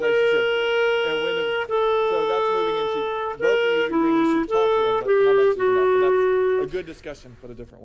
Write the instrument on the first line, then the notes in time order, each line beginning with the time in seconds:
clarinet
0.00 A#4
1.68 A4
3.39 A#4
3.89 E4
4.47 A4
5.05 G4
5.56 F#4